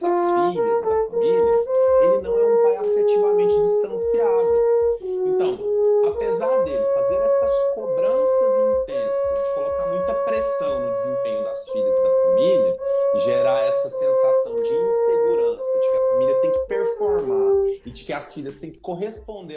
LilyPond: \new Staff \with { instrumentName = "horn" } { \time 4/4 \tempo 4 = 108 f'4 ais'8 a'8 ais'4 c''4 | ais'4 gis'2 ais'4~ | ais'4 fis'4 gis'4 ais'8 c''8 | cis''2 c''2 |
cis''1~ | cis''4 c''2 cis''4~ | cis''4 c''4 ais'2 | c''2 ais'8 gis'8 g'4 | }